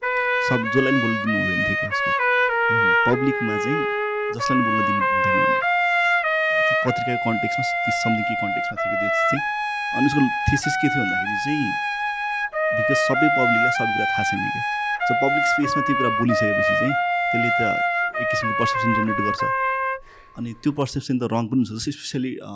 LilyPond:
\new Staff \with { instrumentName = "trumpet" } { \time 4/4 \tempo 4 = 96 b'4 cis''4 dis''4 cis''8 b'8 | ais'4 gis'2 cis''4 | c''4 f''4 dis''4 f''4~ | f''2 e''4 gis''4~ |
gis''4 fis''4 gis''2 | dis''4 f''4 g''4 gis''4 | f''4 cis''4 dis''4 f''4~ | f''4 dis''8 cis''8 c''8 cis''8 c''4 | }